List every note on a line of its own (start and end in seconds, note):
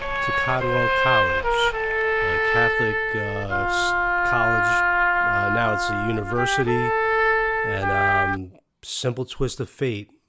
0.00 0.58 C#5
0.59 1.43 C5
1.43 1.72 A#4
1.72 3.45 A4
3.49 6.35 F4
6.35 6.64 G4
6.65 7.80 A4
7.80 8.37 G4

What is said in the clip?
to Caldwell College a Catholic uh, college. Uh, now it's a university, and um, simple twist of fate.